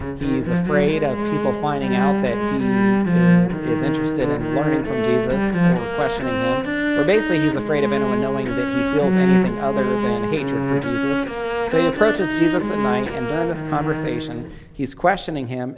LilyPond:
\new Staff \with { instrumentName = "cello" } { \time 4/4 \tempo 4 = 133 cis8 dis8 f8 fis8 gis2 | g4 gis8. g4 f4 dis16~ | dis4~ dis16 d8 dis4 a4 g16~ | g16 f8 ais4 c'4 d'4 dis'16~ |
dis'8. gis2 cis'4~ cis'16 | fis4 gis2 cis4 | cis'4 ais4 c'8 d'8 dis'4 | gis4 ais4 dis2 | }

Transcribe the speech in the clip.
He's afraid of people finding out that he is interested in learning from Jesus or questioning him. Or basically, he's afraid of anyone knowing that he feels anything other than hatred for Jesus. So he approaches Jesus at night, and during this conversation, he's questioning him.